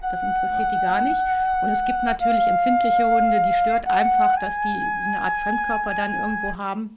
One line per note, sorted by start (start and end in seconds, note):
0.00 2.18 F#5
2.18 3.82 F5
3.82 4.36 F#5
4.36 6.54 G#5